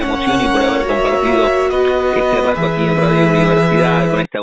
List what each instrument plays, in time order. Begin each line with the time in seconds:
0.00 cello A#3, viola C#4, violin C#5 F#5
0.82 viola F#4
0.88 violin E5
1.69 cello B3, violin B4 D#5
2.54 cello E3, viola G#4, violin E5